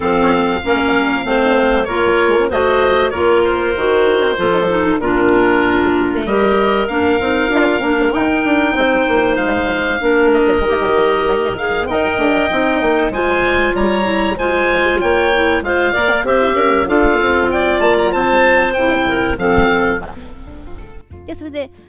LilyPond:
<<
  \new Staff \with { instrumentName = "oboe" } { \time 4/4 \tempo 4 = 96 f''2. cis''4 | dis''4 cis''8 c''2~ c''8 | ais'2 dis''4 f''4~ | f''4 g''2 f''4~ |
f''8 dis''2 f''8 g''4~ | g''4 gis''4 ais''4 gis''4 | g''4 f''4 e''4 f''4 | g''8 a''16 ais''16 a''4 g''4 f''4 | }
  \new Staff \with { instrumentName = "clarinet" } { \time 4/4 a'4 ais'4 c''4 ais'4 | c''4 ais'2 a'4 | f'2 ais'2~ | ais'2 c''2 |
ais'2. dis''4~ | dis''4 c''4 cis''4 c''4 | cis''4 c''8 d''8 c''8 ais'8 a'4 | d''4 c''4. ais'8 a'4 | }
  \new Staff \with { instrumentName = "clarinet" } { \time 4/4 c'4 cis'4 c'4 f'4 | fis'4 f'4 fis'4 f'8 dis'8 | d'2 g'4 d'8 dis'8 | f'8 d'8 dis'2. |
d'4 g'4. gis'8 ais'4 | dis'4 f'4. e'8 f'4~ | f'8 e'8 f'8 ais'8 g'4 f'4~ | f'2 e'4 c'4 | }
  \new Staff \with { instrumentName = "bassoon" } { \time 4/4 f4 ais4 a4 ais4 | a4 ais4 dis4 f4 | ais,2 g4 ais8 c'8 | d'8 ais8 dis'8 d'8 c'8 ais8 gis4 |
ais4 dis2 dis'8 d'8 | c'8 ais8 gis4 g4 gis4 | ais4 gis8 ais8 c'8 cis'8 d'8 c'8~ | c'8 ais8 c'4 c4 f4 | }
>>